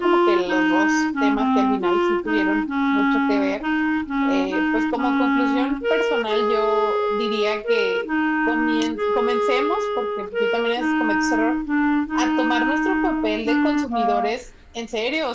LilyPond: \new Staff \with { instrumentName = "clarinet" } { \time 4/4 \tempo 4 = 134 f'4 dis'4. cis'8 c'4 | f'4 dis'4 cis'2 | dis'4 cis'4 dis'4 cis'4~ | cis'4 ais'4 gis'2~ |
gis'4 ais'4 dis'2 | gis'2. ais'4 | dis'2 d'4 dis'4~ | dis'2 d'4 ais4 | }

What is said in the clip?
como que los dos temas que al final sí tuvieron mucho que ver, eh, pues como conclusión personal yo diría que comencemos, porque yo también a veces cometo ese error, a tomar nuestro papel de consumidores en serio. O